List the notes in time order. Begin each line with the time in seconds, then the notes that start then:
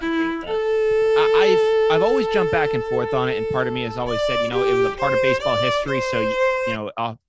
0.01 E4
0.46 A4
4.06 D5
4.52 G4
4.97 C5
5.40 D5
5.87 C5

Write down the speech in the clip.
of my thing with that. I've I've always jumped back and forth on it, and part of me has always said, you know, it was a part of baseball history, so you, you know, uh,